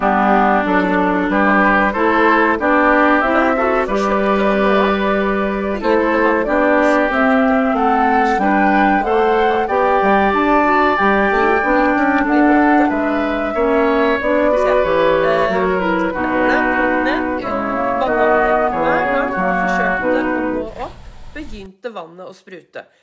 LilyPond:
<<
  \new Staff \with { instrumentName = "flute" } { \time 4/4 \tempo 4 = 93 g'4 a'4 b'4 c''4 | d''4 e''4 d''2~ | d''4 c''4 d''4 e''4 | fis''4 g''4 fis''4 g''4 |
a''4 g''2 fis''4 | e''2 d''4 cis''4~ | cis''8 b'2~ b'8 cis''4 | dis''4 cis''2 b'4 | }
  \new Staff \with { instrumentName = "oboe" } { \time 4/4 d'2 g'4 a'4 | g'4. a'8 b'2~ | b'4 a'4 g'2 | a'4 b'4 c''4 d''4~ |
d''2. a'4 | b'4 cis''4. b'4. | ais'4 fis'2 e'4 | fis'4 gis'4 fis'2 | }
  \new Staff \with { instrumentName = "clarinet" } { \time 4/4 b4 d'2 e'4 | d'4 e'8 fis'8 g'2~ | g'4 e'4 d'4 c'4~ | c'4 d'4 a'4 g'4~ |
g'8 fis'8 g'4 d'2~ | d'4 cis'4 d'8 fis'8 g'4 | fis'8 e'8 dis'2 gis8 ais8 | b2 ais4 dis'4 | }
  \new Staff \with { instrumentName = "bassoon" } { \time 4/4 g4 fis4 g4 a4 | b4 c'4 g2~ | g4 a4 b4 c'4 | a4 g4 a4 b8 g8 |
d'4 g8 a8 b8 cis'8 d'4 | gis4 ais4 b4 e4 | fis4 b,2 cis4 | dis4 e8 cis8 fis4 b,4 | }
>>